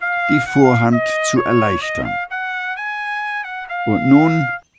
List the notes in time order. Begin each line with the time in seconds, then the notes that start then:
0.00 F5
0.46 F#5
0.64 F5
0.91 D#5
1.36 C#5
1.80 D#5
2.04 F5
2.30 F#5
2.76 G#5
3.44 F#5
3.68 F5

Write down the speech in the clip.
die Vorhand zu erleichtern. Und nun